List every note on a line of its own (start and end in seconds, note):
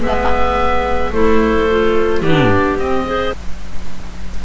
0.00 1.11 G#3
0.00 1.13 B3
0.00 1.12 B4
0.00 1.13 E5
1.11 2.22 A3
1.11 1.68 E4
1.11 2.20 A4
1.11 2.22 C5
1.69 2.25 F4
2.20 2.77 B3
2.20 2.79 D4
2.20 3.03 G4
2.20 2.77 D5
2.77 3.33 C4
2.77 3.06 C4
2.77 3.33 D#5
3.06 3.33 G#4
3.06 3.33 C5